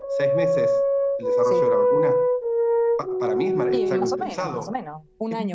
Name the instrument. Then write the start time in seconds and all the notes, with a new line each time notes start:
horn
0.00 C#5
1.21 B4
2.42 A#4
3.03 F#4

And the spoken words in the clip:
¿Seis meses el desarrollo de la vacuna? para mí es maravilloso. más, o menos, más o menos, un es año.